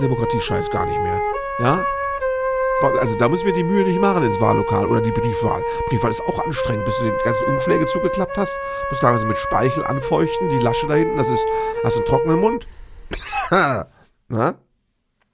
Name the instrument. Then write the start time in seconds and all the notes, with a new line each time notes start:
flute
0.00 A#4
0.47 G#4
1.32 C#5
2.20 C5
3.04 A#4
6.56 C5
8.27 C#5
10.02 A#4
10.91 A4
11.74 A#4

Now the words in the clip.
Demokratiescheiß gar nicht mehr. Ja? Also da müssen wir die Mühe nicht machen ins Wahllokal oder die Briefwahl. Briefwahl ist auch anstrengend, bis du die ganzen Umschläge zugeklappt hast. Musst teilweise mit Speichel anfeuchten, die Lasche da hinten, das ist, hast einen trockenen Mund. Na?